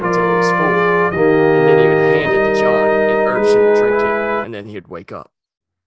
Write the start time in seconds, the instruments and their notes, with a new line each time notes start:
0.00 tuba F3, trombone F4, horn A#4, trumpet D5
0.58 horn G#4
1.11 tuba D#3, trombone A#3, horn G4, trumpet D#5
2.23 tuba G3, trombone D#4, horn A#4
3.33 tuba G#3, horn G#4, trumpet B4
3.91 trombone E4